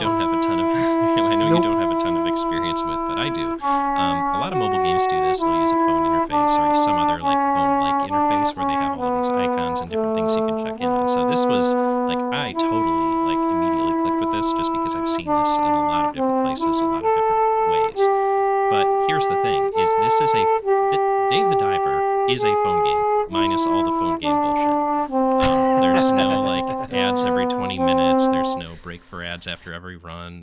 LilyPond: \new Staff \with { instrumentName = "saxophone" } { \time 4/4 \tempo 4 = 67 e'1 | cis'4 fis'4 e'4 d'4 | cis'4 d'8 cis'8 b4 a4 | b2 e'2~ |
e'4 d'4 c'8 e'8 a'4 | g'2 a'4 g'4~ | g'4 gis'4 e'4 d'4 | c'2 b4 c'4 | }